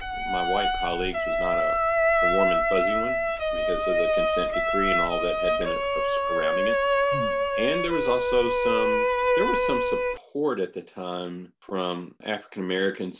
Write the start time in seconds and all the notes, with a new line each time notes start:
0.00 F#5
1.13 E5
3.39 D#5
4.52 E5
5.08 D#5
5.64 C#5
7.89 B4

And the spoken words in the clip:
my white colleagues was not a, a warm and fuzzy one because of the consent decree and all that had been surrounding it. Hmm. And there was also some there was some support at the time from African Americans